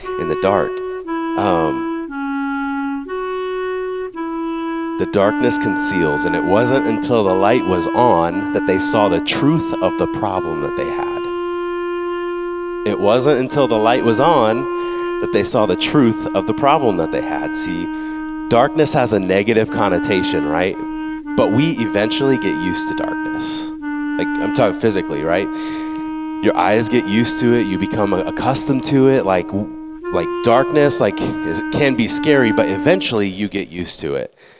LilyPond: \new Staff \with { instrumentName = "clarinet" } { \time 4/4 \tempo 4 = 58 fis'4 e'4 cis'4 fis'4 | e'4 d'2 e'4 | d'4 e'4 f'2~ | f'4 dis'4 f'4 dis'4~ |
dis'2. d'4 | dis'8 d'8 dis'2 d'4 | dis'1~ | dis'4 f'4 dis'4 d'4 | }